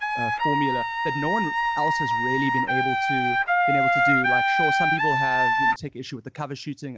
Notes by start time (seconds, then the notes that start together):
0.00 G#5
0.39 A#5
2.67 G5
3.47 F5
4.23 G5
4.98 A5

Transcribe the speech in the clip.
uh, formula that no one else has really been able to been able to do. Like, sure, some people have you know, take issue with the cover shooting.